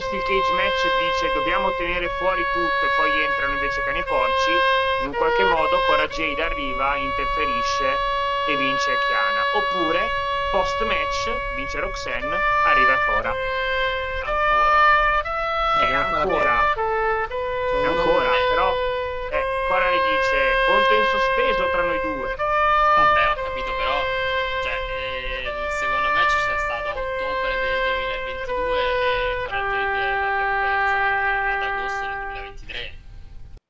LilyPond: \new Staff \with { instrumentName = "oboe" } { \time 4/4 \tempo 4 = 59 c''2 cis''2 | c''4 ais'8 c''8 cis''2~ | cis''1 | d''4 c''4 d''4 e''4 |
d''8 a'8 b'2 c''4~ | c''2 d''4 c''4~ | c''4 d''4. c''4. | b'4 g'2. | }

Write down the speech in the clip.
Steel Cage match dice dobbiamo tenere fuori tutto e poi entrano invece cani e porci, in un qualche modo Cora Jade arriva, interferisce e vince Chiana. Oppure post match vince Roxanne, arriva Cora. Ancora. Eh, ancora, ancora, uno. però eh, Cora le dice conto in sospeso tra noi due. Vabbè, ho capito, però cioè, eh, il secondo match c'è stato a ottobre del 2022 e Cora Jade l'abbiamo persa ad agosto del 2023.